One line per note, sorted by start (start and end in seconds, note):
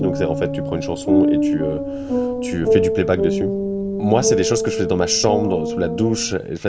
0.00 1.04 C#4
1.04 1.56 D4
1.56 2.09 C#4
2.09 2.62 B3
2.64 3.15 A3
3.15 4.21 G3
4.21 5.26 A3
5.26 6.31 A#3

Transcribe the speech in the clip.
Donc, c'est en fait, tu prends une chanson et tu, euh, tu fais du playback dessus. Moi, c'est des choses que je faisais dans ma chambre, sous la douche,